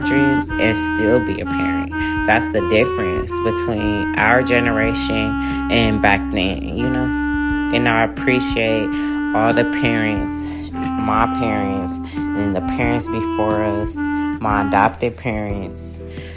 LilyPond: \new Staff \with { instrumentName = "clarinet" } { \time 4/4 \tempo 4 = 129 d'4 dis'2 cis'4 | dis'4. f'8 fis'4 f'4 | dis'4 cis'2.~ | cis'2~ cis'8 d'4.~ |
d'4. cis'4 d'4.~ | d'2. c'4~ | c'2 d'4 c'8 d'8 | e'2 d'4 cis'4 | }